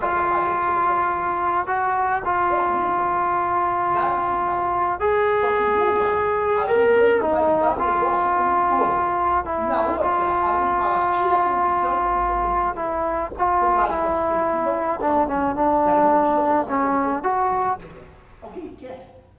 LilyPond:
\new Staff \with { instrumentName = "trombone" } { \time 4/4 \tempo 4 = 108 f'2. fis'4 | f'1~ | f'4 gis'2. | ais'4 dis'4 f'2~ |
f'4 e'4 f'2~ | f'2. e'4 | f'4 e'2 d'8 cis'8 | d'2 cis'4 fis'4 | }